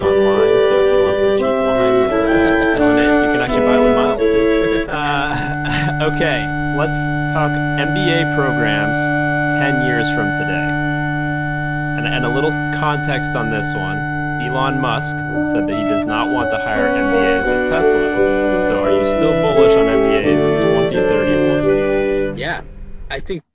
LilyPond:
<<
  \new Staff \with { instrumentName = "clarinet" } { \time 4/4 \tempo 4 = 86 d''2 e''4~ e''16 g''8. | fis''4 e''4 cis''4 fis''4~ | fis''1~ | fis''1~ |
fis''1~ | fis''2~ fis''8 e''8 fis''4~ | fis''2. e''4~ | e''4 d''4 c''4 b'4 | }
  \new Staff \with { instrumentName = "horn" } { \time 4/4 b'2 c''4 a'4~ | a'4 b'4 a'2~ | a'1~ | a'1~ |
a'1~ | a'1 | cis''4 fis'4 b'2 | a'8 g'8 fis'8 g'8 a'8 fis'8 g'4 | }
  \new Staff \with { instrumentName = "viola" } { \time 4/4 g'2~ g'8 fis'8 e'4 | d'4 b4 e'4 d'4~ | d'1~ | d'1~ |
d'1~ | d'1 | cis'4 d'2. | cis'4 a4 d'2 | }
  \new Staff \with { instrumentName = "tuba" } { \time 4/4 g8 a8 b8 g8 c'4 cis'4 | d'4 gis4 a4 d4~ | d1~ | d1~ |
d1~ | d2 d'4. cis'8 | b8 ais8 b8 a8 g8 fis8 g8 e8 | a4 d8 e8 fis8 d8 g4 | }
>>